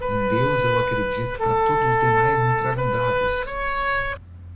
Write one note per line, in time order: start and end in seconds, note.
0.00 1.39 B4
1.39 2.77 A4
2.77 3.46 B4
3.46 4.15 C#5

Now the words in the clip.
Em Deus eu acredito, para todos os demais me tragam dados.